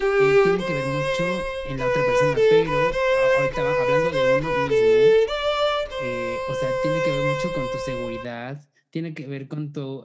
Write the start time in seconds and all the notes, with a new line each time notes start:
0.00 G4
0.59 C5
1.78 B4
2.35 A4
2.66 B4
2.91 C5
3.53 B4
4.11 C5
4.42 B4
4.69 A4
5.27 D5
5.90 C5